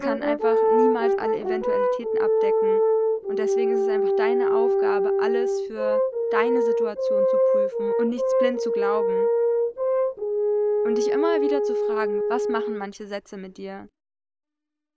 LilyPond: \new Staff \with { instrumentName = "horn" } { \time 4/4 \tempo 4 = 149 cis'8 d'8 a'4. g'8 a'8 fis'8 | b'4 a'2. | g'1~ | g'2~ g'16 c''4 ais'8.~ |
ais'4~ ais'16 c''2 ais'8.~ | ais'16 c''4 ais'2~ ais'8.~ | ais'16 c''4 gis'2~ gis'8.~ | gis'1 | }